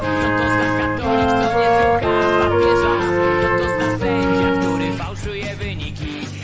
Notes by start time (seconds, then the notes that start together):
0.00 G#3 D#4 G#4 C5
0.99 A3 C4 C5 F5
1.48 A#3 C#5
2.00 A3 F4 C5 D#5
2.50 A#3 A#4 C#5
2.97 F3 A4 C5
3.72 D#4
3.99 F#3 C#4 A#4